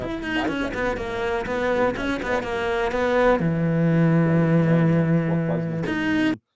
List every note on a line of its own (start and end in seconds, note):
0.01 0.22 E4
0.22 0.47 D#4
0.48 0.72 C#4
0.74 0.96 B3
0.96 1.45 A#3
1.46 1.94 B3
1.96 2.20 C#4
2.22 2.43 B3
2.43 2.91 A#3
2.91 3.39 B3
3.39 5.83 E3
5.86 6.34 D#4